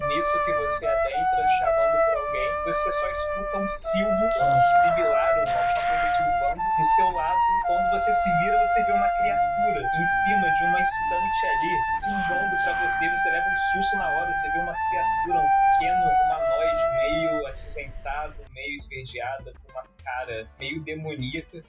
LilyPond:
\new Staff \with { instrumentName = "flute" } { \time 4/4 \tempo 4 = 110 d''4. e''8 fis''4 e''4 | d''2. e''4 | f''4 e''4 f''2 | a''4 ais''4 f''2~ |
f''2 g''2 | a''2 g''2~ | g''2. a''4 | g''4 fis''4 e''2 | }